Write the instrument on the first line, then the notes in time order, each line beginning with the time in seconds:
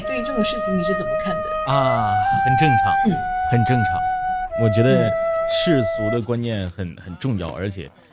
flute
0.00 D#5
1.68 E5
1.96 F#5
2.23 G5
3.08 F#5
4.49 E5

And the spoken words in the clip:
对于这种事情，你是怎么看的啊？很正常，嗯，很正常。我觉得，世俗的观念很很重要，而且